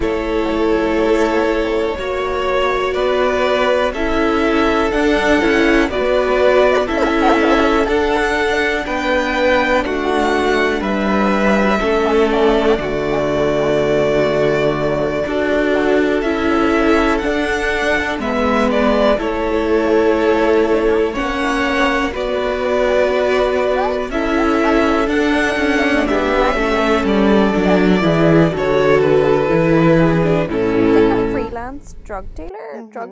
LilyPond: <<
  \new Staff \with { instrumentName = "violin" } { \time 4/4 \tempo 4 = 61 cis''2. d''4 | e''4 fis''4 d''4 e''4 | fis''4 g''4 fis''4 e''4~ | e''8 d''2.~ d''8~ |
d''8 e''4 fis''4 e''8 d''8 cis''8~ | cis''4. fis''4 d''4.~ | d''8 e''4 fis''4 e''4 d''8~ | d''4 cis''8 b'4. a'4 | }
  \new Staff \with { instrumentName = "violin" } { \time 4/4 a'2 cis''4 b'4 | a'2 b'4 a'4~ | a'4 b'4 fis'4 b'4 | a'4 fis'2~ fis'8 a'8~ |
a'2~ a'8 b'4 a'8~ | a'4. cis''4 b'4.~ | b'8 a'2 g'8 a'4~ | a'8 gis'8 a'4. gis'8 e'4 | }
  \new Staff \with { instrumentName = "viola" } { \time 4/4 e'2 fis'2 | e'4 d'8 e'8 fis'4 e'4 | d'1 | cis'4 a2~ a8 fis'8~ |
fis'8 e'4 d'4 b4 e'8~ | e'4. cis'4 fis'4.~ | fis'8 e'4 d'4. cis'4 | d'8 e'8 fis'4 e'8. d'16 cis'4 | }
  \new Staff \with { instrumentName = "cello" } { \time 4/4 a2 ais4 b4 | cis'4 d'8 cis'8 b4 cis'4 | d'4 b4 a4 g4 | a4 d2~ d8 d'8~ |
d'8 cis'4 d'4 gis4 a8~ | a4. ais4 b4.~ | b8 cis'4 d'8 cis'8 b8 a8 g8 | fis8 e8 d4 e4 a,4 | }
>>